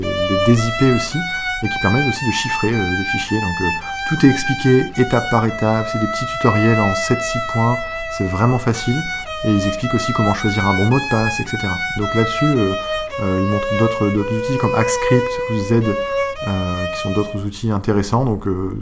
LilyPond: \new Staff \with { instrumentName = "violin" } { \time 4/4 \tempo 4 = 110 d''4 e''4 fis''4 g''4 | a''4 g''4 a''4 g''4~ | g''4 fis''4 e''2~ | e''1 |
fis''4 dis''4 e''4 fis''4 | gis''4 fis''4 e''4 dis''4 | cis''2 b'2~ | b'4 cis''4 dis''2 | }